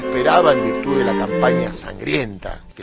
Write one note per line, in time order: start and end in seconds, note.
0.00 0.85 A3
0.00 0.85 C4
0.00 0.84 F#4
0.00 0.83 C5
0.84 1.26 G3
0.84 1.27 D4
0.84 1.25 G4
0.84 1.27 A#4
1.25 1.71 F3
1.25 1.69 D#4
1.25 1.67 A4
1.25 1.69 C5